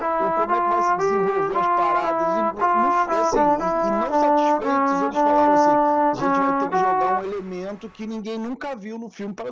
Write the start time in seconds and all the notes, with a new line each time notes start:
0.00 E4
0.48 F4
0.98 G4
1.53 F4
2.02 E4
2.60 F4
3.07 E4
3.35 D4
3.59 E4
4.10 D4
4.62 C#4
5.13 D4
6.20 C#4
6.71 F#4